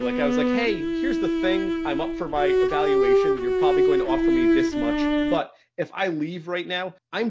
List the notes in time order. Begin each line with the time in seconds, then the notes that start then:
0.00 B3
0.66 E4
2.36 F#4
2.69 G4
3.38 F#4
4.06 E4
4.71 D4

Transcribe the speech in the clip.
Like I was like, hey, here's the thing, I'm up for my evaluation. You're probably going to offer me this much, but if I leave right now, I'm